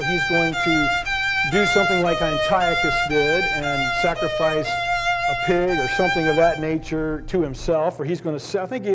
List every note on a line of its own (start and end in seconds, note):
0.00 0.52 G5
0.52 1.04 F5
1.05 1.51 G5
1.51 2.03 F5
2.05 2.57 D#5
2.60 3.09 F5
3.09 3.61 G5
3.62 4.14 F5
4.15 4.64 D#5
4.64 5.67 F5
5.67 6.70 G5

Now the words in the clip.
He's going to do something like Antiochus did and sacrifice a pig or something of that nature to himself, or he's going to, I think,